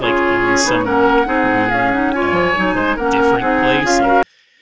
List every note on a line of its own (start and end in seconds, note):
0.00 0.42 C#3
0.00 0.64 F4
0.00 0.84 G#4
0.00 0.85 C#5
0.42 0.63 C#4
0.64 0.85 B3
0.64 0.84 D#4
0.84 1.26 A#3
0.84 1.25 C#4
0.84 1.27 A#4
0.84 1.70 F#5
1.25 1.69 C4
1.25 1.67 D#4
1.25 2.12 G#4
1.69 1.91 C#4
1.69 2.31 C#4
1.69 1.91 F5
1.91 2.14 D#4
1.91 2.11 F#5
2.11 2.55 F4
2.11 2.74 C#5
2.11 2.96 G#5
2.31 2.53 F3
2.55 2.75 F#3
2.55 2.98 D#4
2.74 2.96 G#3
2.74 2.96 C5
2.96 3.40 A#3
2.96 3.40 C#4
2.96 3.38 A#4
2.96 3.82 F#5
3.40 3.83 C4
3.40 3.83 D#4
3.40 4.02 G#4
3.83 4.23 C#4
3.83 4.04 F4
3.83 4.23 F5
4.02 4.23 F#4
4.02 4.23 A#4